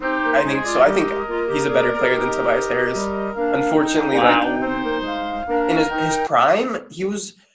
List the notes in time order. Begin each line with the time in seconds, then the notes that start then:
0.00 C4 D#4 G4 C5
0.23 A#3
0.43 G#3 G#4
0.63 F4 D5
0.81 G3 G4 A#4 D#5
1.06 G#3
1.26 A#3 F4
1.47 G4
1.67 G#4 D5
1.91 A#4
1.99 G#4
2.08 D#3 G4 D#5
2.94 G3
3.35 A#3 D4 F5
3.75 D#4 G5
4.22 D4
4.59 C4 C5
4.83 A#3
5.01 G#3 F5
5.46 A#3 D4 A#4
5.88 D#3 D#4 G5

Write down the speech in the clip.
I think so. I think he's a better player than Tobias Harris. Unfortunately, like in his, his prime, he was